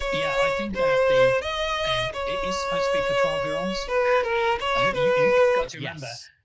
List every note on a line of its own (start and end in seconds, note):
0.00 0.69 C#5
0.74 1.41 C5
1.41 2.12 D#5
2.13 3.88 C#5
3.88 4.23 B4
4.23 4.58 A#4
4.60 4.93 C#5
4.93 5.64 B4